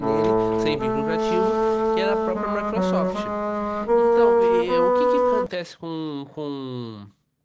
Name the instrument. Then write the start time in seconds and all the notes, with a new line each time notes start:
bassoon
0.00 A2
0.78 A3
2.33 G#3
2.74 F#3
3.13 G#3
3.86 A#3
4.67 B3